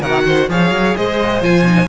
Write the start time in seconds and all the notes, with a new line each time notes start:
0.00 D#3 F#4 A#4 F#5
0.26 C5
0.49 F3 G#4 C#5 F5
0.70 F#3
0.96 G#3 C5 D#5
1.41 F3 F4 G#5
1.66 D#4